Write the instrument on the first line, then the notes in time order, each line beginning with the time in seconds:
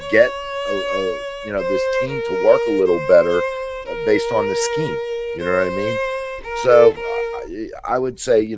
violin
0.00 C#5
1.58 C5
2.07 A#4
2.85 C5
3.85 A#4
5.38 C5
6.43 A#4
6.68 A4
6.95 A#4